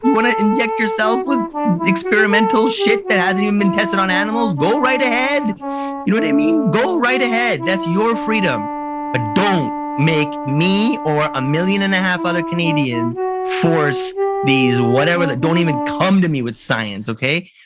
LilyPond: \new Staff \with { instrumentName = "saxophone" } { \time 4/4 \tempo 4 = 119 a'2 fis'8 e'8 d'8 e'8 | fis'16 g'16 a'4 g'8 fis'4 e'4 | d'8 cis'8 d'2 cis'4 | a2 fis'4 e'4 |
d'1~ | d'1 | e'4 d'8 e'8 fis'2 | g'2 cis'8 d'16 e'16 d'4 | }